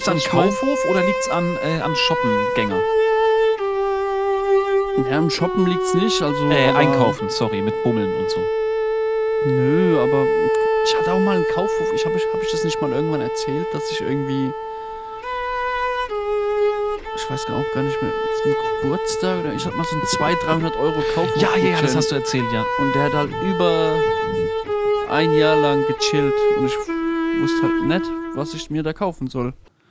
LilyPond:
\new Staff \with { instrumentName = "violin" } { \time 4/4 \tempo 4 = 67 c''2 b'4 a'4 | g'2 fis'4 b'4 | a'1~ | a'1~ |
a'4 b'4 gis'4 a'4~ | a'2 b'4 a'4~ | a'4 b'4 a'4. gis'8 | a'4 gis'4 e'2 | }